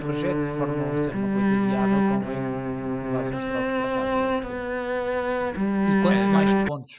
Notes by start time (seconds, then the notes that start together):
0.00 D3
1.13 G3
2.21 C3
3.32 C4
4.42 B3
5.56 G3